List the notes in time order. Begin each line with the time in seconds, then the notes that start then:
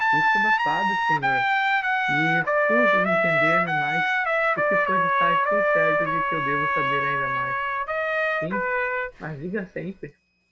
0.00 A5
0.58 A#5
1.22 G5
1.82 F#5
2.46 D5
3.05 E5
3.67 F#5
4.25 E5
4.56 D5
4.86 C#5
5.45 D5
6.05 C#5
7.87 D#5
8.51 B4